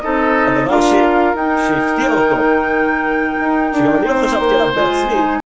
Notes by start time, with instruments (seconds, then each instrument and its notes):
0.00 bassoon C4, clarinet D#4, oboe A4, flute D#5
0.68 bassoon D4, clarinet F4, oboe A#4, flute F5
1.34 bassoon D#4, clarinet D#4, flute G5
2.00 bassoon D#3
3.40 bassoon D#4
3.72 bassoon D4
4.04 bassoon C4, oboe C5
4.39 bassoon A#3
4.73 bassoon G#3, clarinet F4, flute G#5
5.08 clarinet D#4